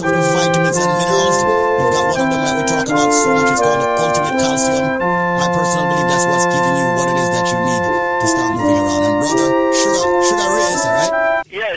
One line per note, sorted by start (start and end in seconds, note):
0.00 0.71 E3
0.00 0.73 G4
0.00 2.52 C5
0.00 0.73 G5
0.72 1.08 F3
0.72 2.15 F4
0.72 2.14 A5
1.08 1.43 G3
1.45 1.80 A3
1.80 2.15 A#3
2.14 2.86 C4
2.14 2.87 E4
2.14 2.86 G5
2.52 2.88 A#4
2.86 3.22 D4
2.86 4.33 F4
2.86 3.56 A4
2.86 3.60 F5
3.24 3.57 C4
3.56 4.28 A#3
3.56 4.27 D5
3.56 4.99 G5
4.28 4.99 C4
4.28 4.99 E4
4.28 8.57 C5
4.99 7.85 F3
4.99 9.27 F4
4.99 8.56 A5
7.89 8.21 F4
8.21 8.57 E4
8.57 9.28 D4
8.57 9.31 D5
8.57 10.00 A#5
9.28 10.00 E4
9.28 9.99 G4
9.28 10.38 C5
9.99 10.70 F4
9.99 10.73 F4
9.99 11.08 A5
10.40 10.73 D5
10.73 11.43 C#4
10.73 11.43 E4
10.73 11.43 E5
11.11 11.43 G5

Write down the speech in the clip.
of the vitamins and minerals. You've got one of them that we talk about so much. It's called the ultimate calcium. I personally believe that's what's giving you what it is that you need to start moving around. And brother, sugar, sugar Ray, is it right? Yeah,